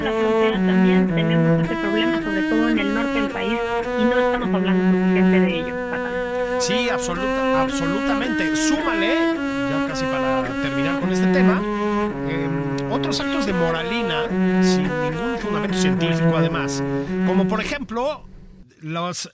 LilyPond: \new Staff \with { instrumentName = "cello" } { \time 4/4 \tempo 4 = 109 a4 fis4 e4 e'4 | dis'4 cis'4 ais4 b4 | fis2 b2~ | b4 c'4 cis'4 dis'4 |
e'4 cis'4 c'4 cis'4 | fis4 gis4 cis2 | cis'8 b8 ais4 fis4 b8 ais8 | gis8 fis8 e4 cis4 fis4 | }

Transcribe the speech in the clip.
la frontera también tenemos ese problema, sobre todo en el norte del país, y no estamos hablando suficiente de ellos, Patán. Sí, absoluta, absolutamente. Súmale, ya casi para terminar con este tema, em, otros actos de moralina sin ningún fundamento científico además, como por ejemplo los,